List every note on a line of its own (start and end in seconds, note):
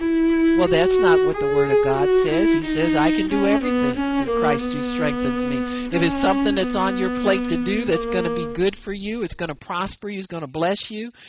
0.00 0.66 E4
0.66 1.32 F#4
1.33 1.94 G#4
1.94 2.27 F#4
2.30 2.62 E4
2.62 3.28 D#4
3.29 3.61 C#4
3.61 3.94 B3
3.94 4.26 C#4
4.26 4.58 A#3
4.58 5.90 B3
5.92 6.58 C#4
6.60 7.91 B3
7.91 8.57 A#3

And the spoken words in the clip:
Well, that's not what the Word of God says. He says, I can do everything through Christ who strengthens me. If it's something that's on your plate to do that's going to be good for you, it's going to prosper you, it's going to bless you,